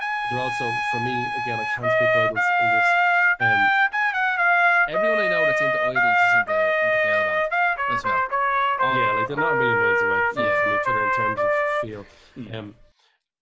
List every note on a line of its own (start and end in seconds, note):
0.00 1.81 G#5
1.82 2.33 D#5
2.35 3.39 F5
3.39 3.91 G5
3.91 4.13 G#5
4.13 4.38 F#5
4.38 4.89 F5
4.93 5.94 D#5
5.94 6.46 F5
6.47 7.50 D#5
7.50 7.76 F5
7.77 8.02 C#5
8.04 8.29 C5
8.30 8.78 C#5
8.78 9.30 C5
9.36 10.35 A#4
10.35 10.85 D5
10.85 11.36 C5
11.36 11.88 D5